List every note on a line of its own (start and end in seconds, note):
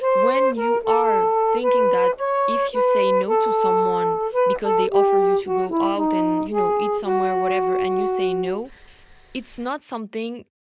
0.00 0.54 C5
0.55 0.82 A#4
0.83 1.61 A4
1.61 2.15 B4
2.16 2.71 C#5
2.72 3.25 B4
3.25 4.31 A4
4.31 4.58 B4
4.62 4.88 A4
4.88 5.42 G4
5.43 5.68 F#4
5.68 5.95 E4
5.95 6.49 D#4
6.49 7.02 G#4
7.02 8.64 F#4